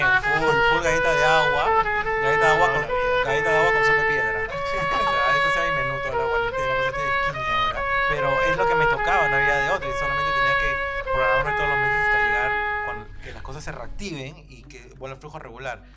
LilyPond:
\new Staff \with { instrumentName = "oboe" } { \time 4/4 \tempo 4 = 147 fis'8 gis'8 ais'4 b'2 | a'8 gis'8 a'2 b'4 | a'2. cis''4~ | cis''2. ais'4 |
c''4 cis''4 dis''4 cis''4 | c''4 ais'4 gis'2 | cis''2. c''4 | gis'1 | }